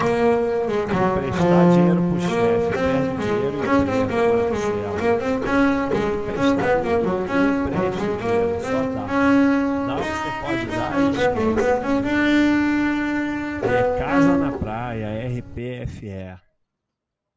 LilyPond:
\new Staff \with { instrumentName = "double bass" } { \time 4/4 \tempo 4 = 132 ais4. gis8 fis4 f4~ | f4 ais4 c'4 gis4 | cis'8 c'8 ais4 gis4 ais8 c'8 | cis'4 gis4 cis'8 b8 ais8 fis8 |
cis'4 fis8 gis8 ais4 c'4 | cis'2 dis'4 e'8 dis'8 | cis'8 b8 a8 b8 cis'8 d'4.~ | d'2 b4 cis'4 | }